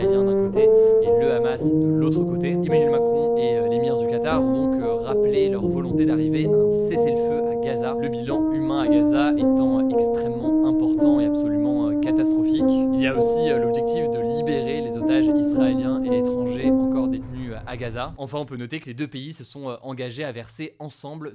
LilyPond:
\new Staff \with { instrumentName = "tuba" } { \time 4/4 \tempo 4 = 112 g4 a4 ais4 dis4 | f4 ais2. | c'4 ais8 gis8 g8 f8 dis4 | gis4 ais2~ ais8 dis'8~ |
dis'8 d'4 c'4 ais4 dis'8~ | dis'8 d'2 dis'4 c'8~ | c'8 ais2.~ ais8 | dis'8 d'8 c'4 b4 c'4 | }